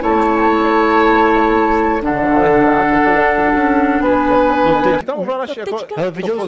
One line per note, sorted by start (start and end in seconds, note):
0.00 2.01 A3
0.00 2.00 E4
0.00 2.02 C#5
0.00 2.02 A5
2.01 3.01 D3
2.01 5.01 D4
2.01 4.03 A4
2.01 4.02 F#5
3.02 3.52 D4
3.55 4.00 C#4
4.00 5.00 B3
4.00 5.01 B4
4.00 5.01 G#5